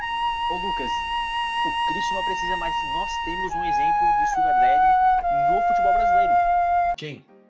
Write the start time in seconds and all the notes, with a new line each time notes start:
0.00 A#5
3.49 G#5
4.34 F#5
5.21 F5